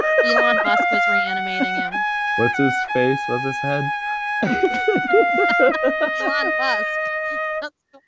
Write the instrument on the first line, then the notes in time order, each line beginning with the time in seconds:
trumpet
0.00 D#5
0.64 F5
1.26 F#5
1.91 G#5
2.53 F#5
2.87 G#5
4.46 F#5
5.08 F5
5.70 D#5